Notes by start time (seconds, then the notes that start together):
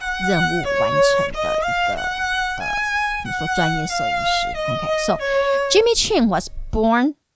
0.00 F#5
0.64 C#5
1.34 D#5
1.62 F5
1.97 F#5
2.60 G#5
3.25 F#5
3.89 F5
4.54 D#5
5.19 C#5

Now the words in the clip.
任务完成的一个呃，我们说专业摄影师。OK，so Jimmy Chin was born